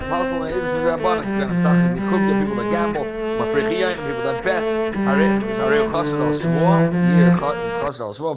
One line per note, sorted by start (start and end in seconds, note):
0.00 0.48 C4
0.50 0.98 B3
0.98 1.23 A3
1.23 1.47 G3
1.48 1.97 F3
1.97 2.46 G3
2.46 2.95 G#3
2.96 3.94 A3
3.95 4.43 A#3
4.43 4.92 A3
4.95 5.41 G3
5.41 5.90 A3
5.90 6.39 D3
6.42 6.91 E3
6.92 7.37 F3
7.37 7.87 A#3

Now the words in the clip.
puzzle edus min derabbanan, going amsachik b'kubya, people that gamble, umafrichiyayin, and people that bet. He's chashad al shvua,